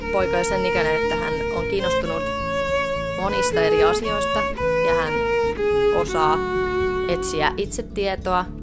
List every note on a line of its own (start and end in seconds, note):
0.00 1.76 A#4
1.78 2.04 C5
2.04 3.28 C#5
3.28 3.52 B4
3.52 4.02 G#4
4.03 4.53 C#5
4.57 5.05 B4
5.05 5.55 A#4
5.56 6.07 G#4
6.08 7.59 F#4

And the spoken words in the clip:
poika jo sen ikäinen, että hän on kiinnostunut monista eri asioista ja hän osaa etsiä itse tietoa